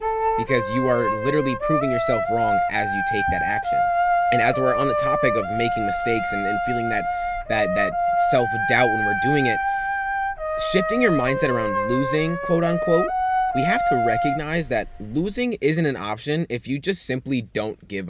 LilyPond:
\new Staff \with { instrumentName = "flute" } { \time 4/4 \tempo 4 = 133 a'4 c''2~ c''8 d''8 | e''4 f''4 g''2 | f''2 d''2 | f''1~ |
f''8 dis''4 f''4 g''4.~ | g''2. dis''4~ | dis''4 c''2 cis''4 | dis''4 fis''4 f''2 | }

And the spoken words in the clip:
because you are literally proving yourself wrong as you take that action. And as we're on the topic of making mistakes and, and feeling that that that self-doubt when we're doing it, shifting your mindset around losing, quote unquote, we have to recognize that losing isn't an option if you just simply don't give